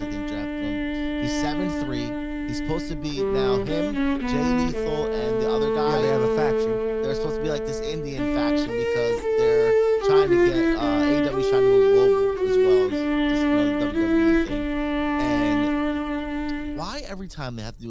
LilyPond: \new Staff \with { instrumentName = "viola" } { \time 4/4 \tempo 4 = 114 d'1~ | d'2 g4 d'8 cis'8 | b4 a2.~ | a2.~ a8 d'8~ |
d'8 ais'4 a'4. g'8 f'8 | e'8 d'4 g'2 fis'8~ | fis'8 d'2 e'4 d'8~ | d'1 | }